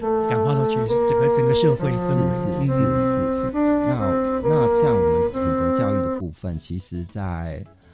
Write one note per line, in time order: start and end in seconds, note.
0.00 0.87 A3
0.87 1.75 A#3
1.78 2.66 F3
2.66 3.52 C4
3.52 3.96 D4
3.98 4.42 C4
4.42 5.30 A#3
5.32 6.20 C4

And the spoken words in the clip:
感化到全整个整个社会氛围。是是嗯是是是。那那像我们品德教育的部分，其实在